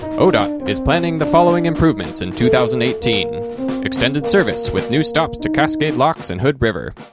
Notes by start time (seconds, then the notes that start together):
0.01 D#4
0.30 D4
0.60 C4
1.21 D4
1.77 D#4
2.41 A3
3.01 A#3
3.57 C4
4.21 A#3
5.39 D#4